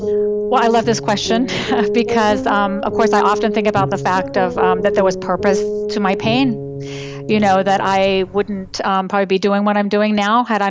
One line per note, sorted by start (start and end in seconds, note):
0.00 0.83 G#3
0.83 1.24 C#3
1.26 1.66 F#3
1.66 2.07 G#3
2.07 2.27 A#3
2.28 2.47 C4
2.47 2.89 C#4
2.89 3.72 G#3
3.75 4.14 C#3
4.14 4.34 C#4
4.34 4.54 B3
4.55 4.76 A3
4.76 4.95 G#3
4.95 5.37 F#3
5.38 6.21 G#3
6.23 7.89 C#3